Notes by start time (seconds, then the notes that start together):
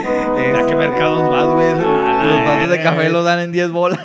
0.00 G#3 B3 D#4 B4
0.46 E4
0.90 B3 D#4 F#4
1.34 E4
1.77 A3 C#4 F#4 A4
2.22 E4